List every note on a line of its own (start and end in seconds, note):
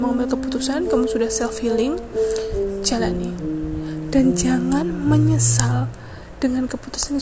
0.00 0.83 C4
0.83 1.67 A3
1.67 2.09 A#3
2.12 2.52 A3
2.52 2.95 G3
2.97 3.37 F3
3.37 4.21 D#3
4.21 5.06 F3
5.06 5.90 A#2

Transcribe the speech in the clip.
mengambil keputusan, kamu sudah self healing, jalani. Dan jangan menyesal dengan keputusan